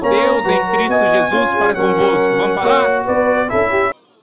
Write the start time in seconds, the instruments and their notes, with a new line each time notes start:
0.00 tuba A#3, trombone C#4, horn C#5, trumpet A#5
0.43 tuba F#3, trombone F#4, horn B4
0.67 horn A#4
0.87 tuba B3, horn D#5, trumpet G#5
1.31 tuba C#4, trombone F4, horn C#5
1.54 horn G#4
1.73 tuba F#3, trombone C#4, horn A#4, trumpet F#5
2.61 tuba A#3, trombone F#4, horn C#5
3.04 tuba B3, horn B4, trumpet D5
3.48 tuba C#4, trombone E4, horn A4, trumpet E5
3.70 horn G4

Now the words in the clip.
Deus em Cristo Jesus para convosco. Vamos falar? Em tudo